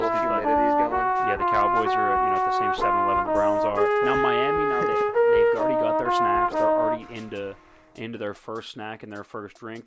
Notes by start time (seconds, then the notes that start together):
0.00 E4
0.43 D4
0.91 F#4
1.39 F4
1.84 F#4
2.80 F4
3.26 D#4
3.76 G#4
5.14 A#4
5.58 D#4
6.04 F4
6.52 D#4